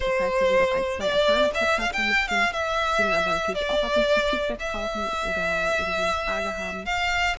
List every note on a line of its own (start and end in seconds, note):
0.00 1.00 C5
1.00 1.51 D5
1.54 1.79 E5
1.79 1.92 F5
1.92 2.28 G5
2.28 2.53 F5
2.53 3.54 E5
3.54 4.56 D5
4.59 6.85 E5
6.85 7.36 F5